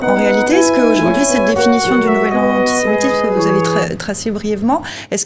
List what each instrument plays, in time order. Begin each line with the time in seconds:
0.00 tuba B3, trombone D#4, horn B4, trumpet F#5
0.50 tuba E4, trombone E4, trumpet G#5
0.76 tuba D#4
1.02 tuba C#4, horn C#5
1.28 tuba B3
1.55 tuba A#3, trombone F#4, trumpet F#5
1.80 tuba F#3, horn A#4
2.07 trumpet E5
2.30 tuba B3, horn B4, trumpet D#5
2.83 tuba G#3, trombone G#4
3.34 tuba E3, trumpet C#5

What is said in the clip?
En réalité, est-ce qu'aujourd'hui, cette définition du nouvel antisémitisme que vous avez tracé brièvement, est-ce